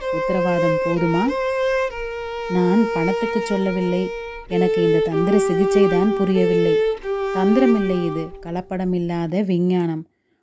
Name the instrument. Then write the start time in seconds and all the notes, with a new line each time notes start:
violin
0.00 C5
0.96 A#4
1.28 C5
1.90 A#4
4.50 A4
5.12 G4
6.34 A4
7.02 G4